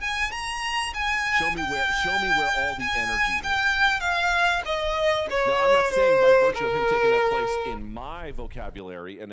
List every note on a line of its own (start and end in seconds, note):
0.00 0.31 G#5
0.31 0.93 A#5
0.93 1.55 G#5
1.57 2.79 G5
2.79 3.41 G#5
3.43 4.00 G5
4.00 4.62 F5
4.65 5.27 D#5
5.30 5.90 C#5
5.90 6.52 C5
6.54 7.77 A#4